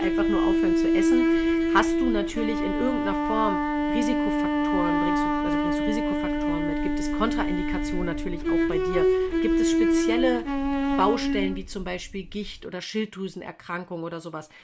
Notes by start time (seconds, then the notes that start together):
0.00 E4
2.33 D4
8.45 E4
8.70 F#4
9.31 E4
10.44 C#4